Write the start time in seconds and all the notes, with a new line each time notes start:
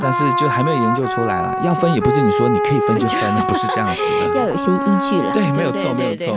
0.01 F4
1.02 F#4
2.00 G#4
3.00 F#4
3.97 G#4
4.52 C#4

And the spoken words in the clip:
但是就还没有研究出来了。要分也不是你说你可以分就分了，不是这样子的。要有些依据了。对，没有错，没有错。